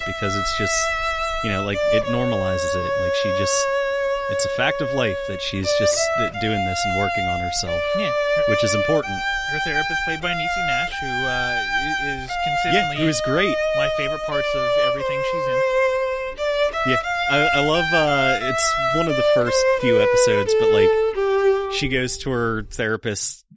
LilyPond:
\new Staff \with { instrumentName = "violin" } { \time 4/4 \tempo 4 = 88 e''2~ e''8 d''8 cis''4~ | cis''1~ | cis''16 d''8 e''8 f''2 d''8.~ | d''4~ d''16 g''4.~ g''16 f''4 |
g''2 f''4 dis''4~ | dis''4 d''4 c''2 | d''8 e''8 f''4 g''8 f''8 e''4 | d''8 c''8 b'4 a'4 g'4 | }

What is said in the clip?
because it's just you know like it normalizes it like she just it's a fact of life that she's just doing this and working on herself Yeah. Her, which is important her therapist played by Niecy Nash, who uh, is yeah consistently who is great my favorite parts of everything she's in. yeah I, I love uh it's one of the first few episodes but like she goes to her therapist